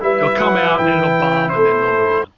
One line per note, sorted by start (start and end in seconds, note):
0.00 0.37 G3
0.00 2.24 E4
0.00 1.52 B4
0.00 0.38 E5
0.37 0.75 F#3
0.37 0.75 F#5
0.77 1.53 E3
0.77 1.49 G5
1.49 2.24 A3
1.49 2.24 A4
1.49 2.24 C5